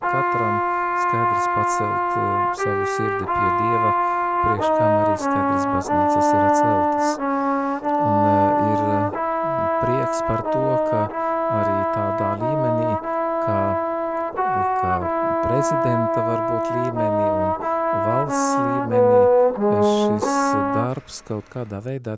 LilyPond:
\new Staff \with { instrumentName = "trombone" } { \time 4/4 \tempo 4 = 92 f'1 | g'4 f'2 dis'4 | cis'4 d'2 cis'4 | d'2 e'2 |
dis'4 e'2 dis'4 | e'2 fis'4 e'4~ | e'2 dis'4 e'4 | cis'4 b4 gis4 cis'4 | }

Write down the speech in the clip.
katram skaidrs pacelt savu sirdi pie Dieva, priekš kam arī skaidrs baznīcas ir atceltas. Un ir prieks par to, ka arī tādā līmenī, kā kā prezidenta varbūt līmenī un valsts līmenī šis darbs kaut kādā veidā